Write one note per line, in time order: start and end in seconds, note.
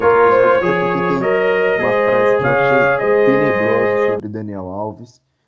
0.00 0.60 A#3
0.00 0.60 F4
0.00 0.30 A#4
0.00 1.20 C#5
0.30 0.60 C5
0.60 1.19 F3
0.60 1.21 G#4
0.60 1.80 C#5
1.19 1.79 F#3
1.19 1.79 A#4
1.19 2.41 D#5
1.79 2.39 G#3
1.79 4.19 G#4
1.79 2.40 C5
2.40 3.00 C#3
2.40 2.99 C#5
2.40 2.98 F5
2.98 4.20 G#3
2.98 4.19 C5
2.98 4.18 D#5